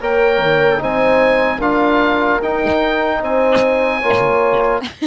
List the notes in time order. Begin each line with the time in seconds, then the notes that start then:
0.00 A#3 A#4 C#5 G5
0.78 C4 D#4 C5 G#5
1.57 D4 F4 A#4 F5
2.41 D#4 G5
3.21 C4 C5 G#5
3.99 A#3 F4 C#5